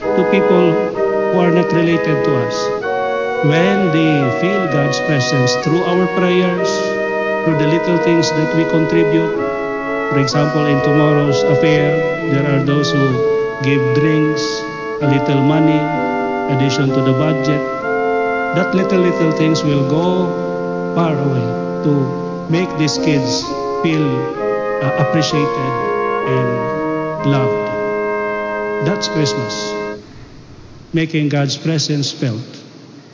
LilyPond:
<<
  \new Staff \with { instrumentName = "trumpet" } { \time 4/4 \tempo 4 = 64 gis'4 dis''2 fis''4~ | fis''8 e''8 dis''4 cis''4 dis''4 | b'2 e''4 dis''4 | e''4. d''8 cis''2 |
f''2 e''4 f''4 | e''4 f''2.~ | f''2 dis''4 cis''4~ | cis''4 c''2. | }
  \new Staff \with { instrumentName = "horn" } { \time 4/4 dis'4 ais'4 b'4 cis''8 b'8 | cis''4. b'8 ais'2~ | ais'4 gis'4. a'8 b'4~ | b'4 a'8 gis'8 a'2~ |
a'4 g'2 a'4 | ais'4 a'2. | ais'4 gis'8 ais'8 c''4 ais'4~ | ais'4 gis'2. | }
  \new Staff \with { instrumentName = "trombone" } { \time 4/4 b4 dis'4 gis'4 fis'4~ | fis'2. dis'4~ | dis'2 cis'4 fis'4 | b4 e'2. |
d'2 c'2~ | c'1 | cis'8 dis'8 f'8 g'8 gis'8 fis'8 f'4 | dis'1 | }
  \new Staff \with { instrumentName = "tuba" } { \time 4/4 gis4 g4 gis4 ais4~ | ais4 b4 fis4 g4 | gis8 ais8 b8 gis8 cis'4 b8 a8 | gis8 fis8 e4 a2 |
d'4 b4 c'4 a4 | g4 f2. | ais8 c'8 cis'4 gis4 ais8 gis8 | g8 dis8 gis2. | }
>>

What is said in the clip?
to people who are not related to us. When they feel God's presence through our prayers, through the little things that we contribute. For example, in tomorrow's affair, there are those who give drinks, a little money, addition to the budget. That little, little things will go far away to make these kids feel uh, appreciated and loved. That's Christmas. Making God's presence felt.